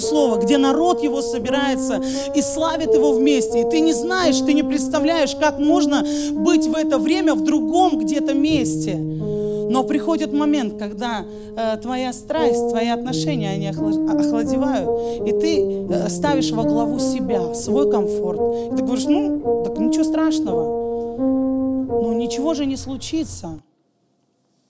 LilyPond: \new Staff \with { instrumentName = "tuba" } { \time 4/4 \tempo 4 = 85 ais2 c'4 cis'4 | a4 ais4 c'4 cis'4 | d'4 dis'2. | dis4 gis2.~ |
gis4. ais4 dis4 dis'8 | d'8 c'8 ais8 gis8 g8 f8 dis8 d'8 | c'8 ais8 gis4 ais8 c'8 d'8 ais8 | dis'4 ais4 c'4 ais4 | }